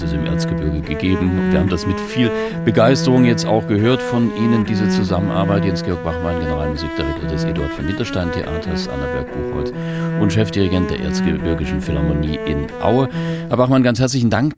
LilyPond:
\new Staff \with { instrumentName = "cello" } { \time 4/4 \tempo 4 = 142 e2 a8 gis8 fis4 | gis4 a4 e2~ | e4 b4 gis4 fis4 | e2 b2 |
e'4 e4 e'8 dis'8 cis'8 b8 | a8 fis8 b4 b,4 e4~ | e4 gis4 fis4 e8 fis8 | e4 a4 b4 e4 | }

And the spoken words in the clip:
ist im Erzgebirge gegeben. Wir haben das mit viel Begeisterung jetzt auch gehört von Ihnen, diese Zusammenarbeit. Jens-Georg Bachmann, Generalmusikdirektor des Eduard von Winterstein Theaters, Annaberg Buchholz und Chefdirigent der Erzgebirgischen Philharmonie in Aue. Herr Bachmann, ganz herzlichen Dank,